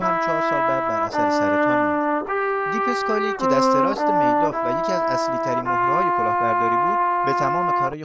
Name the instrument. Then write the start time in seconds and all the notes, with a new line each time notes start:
trombone
0.00 E4
1.12 D4
2.27 G4
3.39 C4
3.96 D4
4.52 E4
5.65 F4